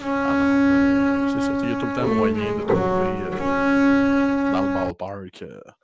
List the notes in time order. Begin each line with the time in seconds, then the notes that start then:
0.00 C#4
2.05 A3
2.36 G#3
2.73 F#3
3.38 C#4